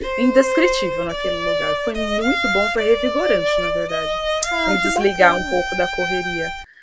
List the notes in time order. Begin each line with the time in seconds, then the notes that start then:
0.02 C5
1.09 D5
1.94 D#5
2.21 F5
2.78 D5
3.89 D#5
4.43 F5
4.99 G5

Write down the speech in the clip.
indescritível naquele lugar. Foi muito bom, foi revigorante, na verdade. Ai, Me desligar bacana. um pouco da correria.